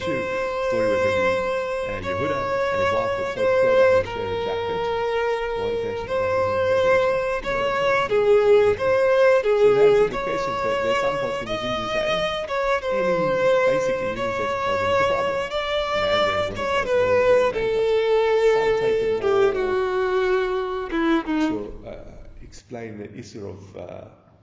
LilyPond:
\new Staff \with { instrumentName = "violin" } { \time 4/4 \tempo 4 = 89 c''2. cis''4~ | cis''4 c''4 ais'2~ | ais'4 c''2 cis''4 | gis'4 c''4 gis'4 cis''4~ |
cis''4 dis''4. cis''8 c''4~ | c''4 cis''2 d''4~ | d''8 cis''8 b'4 a'2~ | a'8 g'8 fis'2 e'8 dis'8 | }